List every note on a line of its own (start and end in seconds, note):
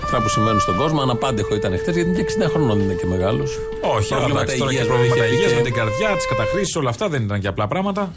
0.00 0.93 D5
0.93 4.73 A4
4.73 5.68 A#4
5.71 6.66 C5